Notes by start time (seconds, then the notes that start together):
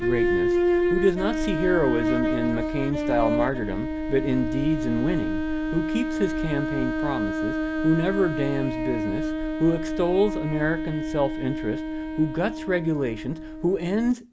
0.00 F4
1.15 D#4
2.91 D4
3.53 D#4